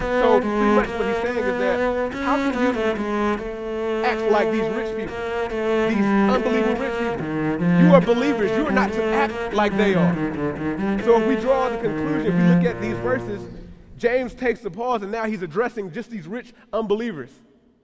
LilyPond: \new Staff \with { instrumentName = "cello" } { \time 4/4 \tempo 4 = 142 b4 gis4 ais4 b4~ | b4 cis'4 b8 a8 gis4 | a1 | ais4 a4 g4 a4 |
ais4 dis4 f4 ais4 | a8 g8 a4 ais8 gis8 g8 f8 | dis8 d8 dis8 g8 a4 ais4 | dis4 f4 ais,2 | }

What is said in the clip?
So pretty much what he's saying is that how can you act like these rich people? These unbelieving rich people. You are believers. You are not to act like they are. So if we draw the conclusion, we look at these verses, James takes the pause and now he's addressing just these rich unbelievers.